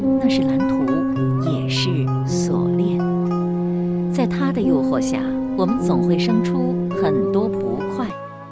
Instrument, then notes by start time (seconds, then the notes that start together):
tuba
0.00 C4
1.15 C3
2.28 F3
4.63 C4
5.78 F3
6.93 G3